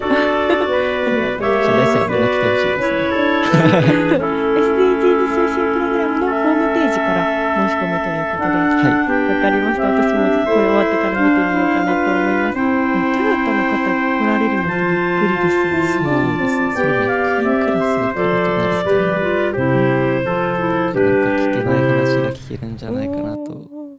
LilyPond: <<
  \new Staff \with { instrumentName = "clarinet" } { \time 4/4 \tempo 4 = 86 d''2 e''4 d''4 | cis''4 b'4 a'2~ | a'4 e''2. | fis''4 g''4 e''2 |
f''2 g''2~ | g''4 a''2. | g''8 f''8 e''4 d''2 | c''2 b'4 c''4 | }
  \new Staff \with { instrumentName = "trumpet" } { \time 4/4 a'4 b'4 cis''4 b'4~ | b'8 a'4 gis'8 e'2~ | e'4 a'2.~ | a'4 g'2 c''4~ |
c''4 b'4 c''2~ | c''2. d''4~ | d''4. c''4. b'4 | g'4 a'4 g'2 | }
  \new Staff \with { instrumentName = "clarinet" } { \time 4/4 fis'2 g'4 fis'4 | e'4. d'8 cis'2~ | cis'1 | d'2 c'8 d'8 e'4 |
d'8 e'8 f'4 e'2~ | e'4 f'2. | g'2 a'4 g'8 f'8 | e'4 f'8 e'8 d'4 e'4 | }
  \new Staff \with { instrumentName = "tuba" } { \time 4/4 d'4 b4 ais4 b4 | cis'8 d'8 e'8 e8 a2~ | a1 | d'4 b4 c'4 a4 |
d'2 c'2~ | c'4 f4 f'8 e'8 d'8 c'8 | b4 c'4 f4 g4 | c4 f4 g4 c4 | }
>>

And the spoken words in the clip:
あ。りがとうございます。生はみんな来てほしいですね。SDGs 推進プログラムのホームページから申し込むということで。はい。わかりました。私もちょっとこれ終わってから見てみようかなと思います。いやトヨタの方が来られるなんてびっくりですよねそうですすね。それも役員クラスが来るとなると。確かに。うんなかなか聞けない話が聞けるんじゃないかなと